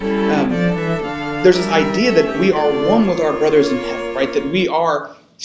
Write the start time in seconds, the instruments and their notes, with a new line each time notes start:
0.00 cello G3, viola C#4, violin E4 A4
0.49 cello F3, viola D4, violin A4 D5
0.75 cello E3, violin E5
1.01 cello D3, violin F5
1.51 cello G3, violin A#4 E5
2.01 cello A3, viola C#4, violin A4
2.26 violin G4
2.51 cello D3, viola A3, violin F4 D5
3.01 viola A#3, cello A#3, violin C#5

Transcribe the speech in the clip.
um, there's this idea that we are one with our brothers in heaven, right? That we are,